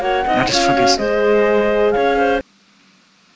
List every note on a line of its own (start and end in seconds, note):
0.00 0.24 A#3
0.00 0.24 F#4
0.00 0.25 C#5
0.00 0.49 F#5
0.26 0.51 C4
0.26 0.50 D#4
0.26 0.48 D#5
0.48 0.98 C#4
0.48 0.74 F4
0.48 0.96 C#5
0.48 0.97 F5
0.74 0.97 F#4
0.97 1.94 G#3
0.97 2.41 G#4
0.97 1.94 C5
0.97 1.91 D#5
1.91 2.41 C#4
1.91 2.17 C#5
1.91 2.39 F5
2.17 2.41 C5